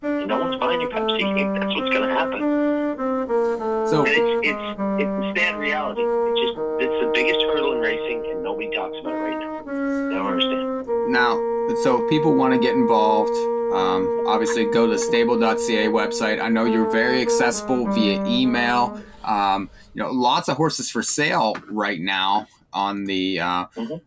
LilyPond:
\new Staff \with { instrumentName = "bassoon" } { \time 4/4 \tempo 4 = 101 d'8 c'8 b8 a8 g4 c'4 | d'4 c'8 ais8 a4 ais8 gis8 | g4 gis4 ais4 dis4~ | dis2.~ dis16 dis'8.~ |
dis'16 cis'4 c'4 ais4.~ ais16~ | ais1~ | ais1 | a4 ais8 gis8 g4 gis4 | }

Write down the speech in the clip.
and no one's buying your Pepsi. That's what's going to happen. So and it's it's it's the sad reality. It's just it's the biggest hurdle in racing, and nobody talks about it right now. They don't understand. Now, so if people want to get involved, um, obviously go to the stable.ca website. I know you're very accessible via email. Um, you know, lots of horses for sale right now on the uh, mm-hmm.